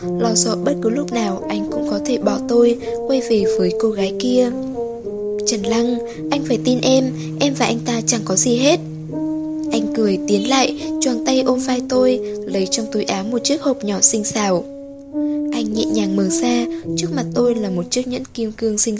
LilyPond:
\new Staff \with { instrumentName = "tuba" } { \time 4/4 \tempo 4 = 107 f2 f'8 dis'8 d'4 | c'4 ais4 a4 g4 | c'8 ais8 gis4 ais4 dis4~ | dis1~ |
dis16 dis'4 d'2 dis'8.~ | dis'16 c'4 gis4 cis'4.~ cis'16~ | cis'2. d'4 | dis'4 e'4 e4 b4 | }